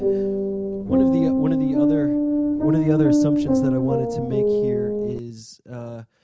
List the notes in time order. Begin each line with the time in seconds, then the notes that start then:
0.00 G3
0.90 C4
1.73 D4
2.59 D#4
3.02 D4
3.47 C4
3.88 A#3
4.30 G#3